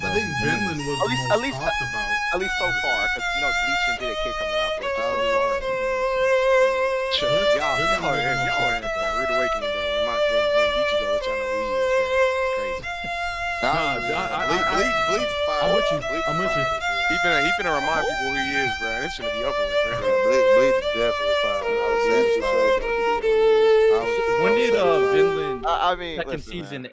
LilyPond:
\new Staff \with { instrumentName = "violin" } { \time 4/4 \tempo 4 = 75 gis''4 ais''4 gis''4 fis''4 | f''4 dis''4 cis''4 c''4~ | c''4 d''8 e''8 f''4 e''4 | d''2 c''2 |
f''2 e''4 d''4 | e''4 f''4 g''2 | d''4 c''4 d''4 ais'4 | c''8 ais'8 a'4 ais'4 g'4 | }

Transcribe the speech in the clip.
bro. I think Vinland, Vinland was at least, at least, talked about. At least so honestly. far, because you know Bleach and JJK coming out, but just I'll so far. Mm. Y'all, Vinland y'all, are, y'all are in for a rude awakening, bro. When my when when Ichigo let y'all know who he is, bro. It's crazy. nah, I, Bleach, I, Bleach, Bleach, fire. I'm with you. Bleach I'm with you. He finna, he finna remind oh. people who he is, bro. It's gonna be over with, bro. Yeah, Bleach, Bleach definitely fire. No, I was Bleach satisfied. Was so about to be on the. I was, when I was did uh, satisfied. uh Vinland? I mean, second listen, season man.